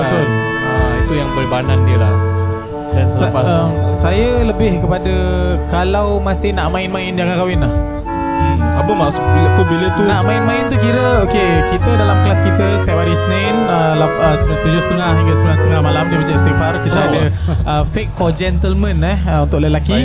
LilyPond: <<
  \new Staff \with { instrumentName = "flute" } { \time 4/4 \tempo 4 = 112 cis''2 b'4 cis''4~ | cis''4 fis''2.~ | fis''1~ | fis''2. a''4 |
gis''4 fis''4 gis''4 fis''8 e''8 | dis''8 e''8 fis''4 gis''8 fis''8 e''4 | dis''4 fis''4 e''4 dis''4 | cis''4 b'4 a'4 gis'4 | }
  \new Staff \with { instrumentName = "oboe" } { \time 4/4 a'2 b'4 a'4~ | a'1~ | a'1~ | a'1~ |
a'4 b'2 cis''4 | b'4 cis''4 dis''4 gis'8 ais'8 | c''2 cis''4 c''4 | cis''8 a'4 gis'4 fis'4 f'8 | }
  \new Staff \with { instrumentName = "clarinet" } { \time 4/4 e'1~ | e'4 d'2.~ | d'1~ | d'2. e'4 |
d'8 e'8 fis'4 e'8 dis'8 cis'4 | gis'4 fis'4 dis'4 e'8 fis'8 | gis'4 a'4 gis'4. fis'8 | e'4 fis'8 cis'2~ cis'8 | }
  \new Staff \with { instrumentName = "bassoon" } { \time 4/4 a,4 a4 gis4 a4~ | a4 d2.~ | d1~ | d2 d'4 cis'4 |
d'4 dis'4 e'4 ais4 | gis4 ais4 c'4 cis'4 | gis4 dis4 e8 fis8 gis4 | a4 dis8 f8 fis4 cis4 | }
>>